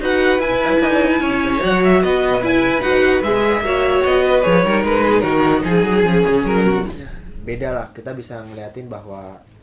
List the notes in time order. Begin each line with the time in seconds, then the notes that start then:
0.00 D#4 F#4 B4 F#5
0.39 E4 G#5
0.80 D#4
1.20 C#4 C#5
1.59 F#3 F#4 F#5
1.84 E5
2.01 B3 B4 D#5
2.42 E4 G#5
2.81 D#4 F#4 F#5
3.22 G#3 G#4 E5
3.60 A#3 F#4 C#5
4.04 B3 D#5
4.25 B4
4.42 F3 G#4 C#5
4.64 G3 D#4 A#4
4.83 G#3 B4
5.04 G#4
5.20 D#3 F#4 A#4
5.64 F3 G#4
5.83 F#3
6.03 F3 C#4
6.28 C#3
6.44 F#3 A#4
6.66 F#4